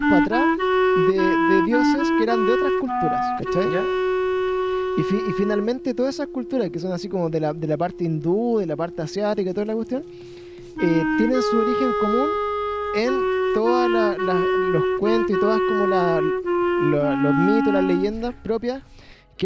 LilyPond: \new Staff \with { instrumentName = "clarinet" } { \time 4/4 \tempo 4 = 106 d'8 e'8 fis'4 e'4 d'8 e'8 | fis'4 b4 fis'2~ | fis'2 f'2~ | f'1~ |
f'2. dis'4 | gis'2. fis'4 | f'4 fis'4. f'8 fis'4~ | fis'4 f'4 cis'2 | }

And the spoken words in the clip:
para atrás de, de dioses que eran de otras culturas, ¿cachai? ¿Ya? Y, fi- y finalmente todas esas culturas que son así como de la, de la parte hindú, de la parte asiática, toda la cuestión, eh, tienen su origen común en todos los cuentos y todas como la- la- los mitos, las leyendas propias que